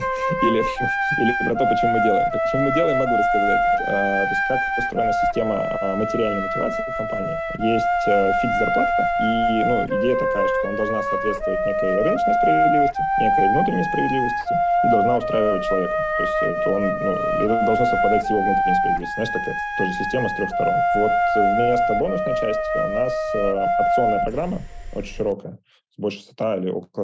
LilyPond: \new Staff \with { instrumentName = "flute" } { \time 4/4 \tempo 4 = 79 c''4 g''4 f''4 e''4 | f''4 g''4. f''8 e''4~ | e''2 f''2~ | f''4 c''4 cis''4 dis''4 |
f''4 g''4 gis''4 f''4 | dis''2. f''4 | g''4 gis''2 f''4~ | f''4 dis''2 f''4 | }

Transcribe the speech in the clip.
или, или про то, почему мы делаем? Почему мы делаем, могу рассказать. А, то есть как устроена система а, материальной мотивации в компании. Есть а, фикс зарплата, и ну, идея такая, что она должна соответствовать некой рыночной справедливости, некой внутренней справедливости и должна устраивать человека. То есть это, он, ну, это должно совпадать с его внутренней справедливостью. Знаешь, такая тоже система с трех сторон. Вот вместо бонусной части у нас опционная программа, очень широкая, с больше 100 или около